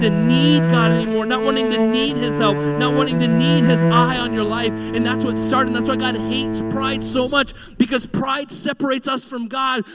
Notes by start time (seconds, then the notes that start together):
0.00 E3
1.04 A3
2.08 D3
3.09 E3
4.16 A2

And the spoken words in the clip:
to need god anymore not wanting to need his help not wanting to need his eye on your life and that's what started that's why god hates pride so much because pride separates us from god.